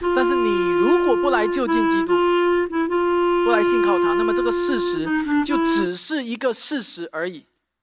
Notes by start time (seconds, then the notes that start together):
0.01 F4
1.65 E4
2.06 F4
2.69 E4
2.88 F4
5.02 D#4
5.24 D4
5.47 E4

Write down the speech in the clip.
但是，你如果不来就近基督，不来信靠他，那么这个事实就只是一个事实而已，